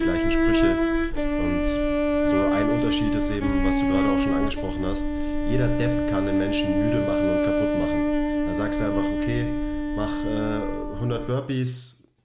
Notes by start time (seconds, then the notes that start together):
0.00 E4
1.15 D4
3.39 C#4
4.55 D4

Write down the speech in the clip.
gleichen Sprüche. Und so ein Unterschied ist eben, was du gerade auch schon angesprochen hast. Jeder Depp kann den Menschen müde machen und kaputt machen. Da sagst du einfach, okay, mach äh, 100 Burpees,